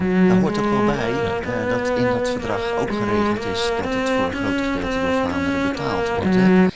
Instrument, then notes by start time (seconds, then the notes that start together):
cello
0.00 F#3
0.47 G#3
0.94 A#3
1.44 B3
2.39 A#3
2.90 G#3
3.36 A#3
3.84 C4
4.33 C#4
4.82 C4
5.30 C#4
5.74 A#3
6.24 F#3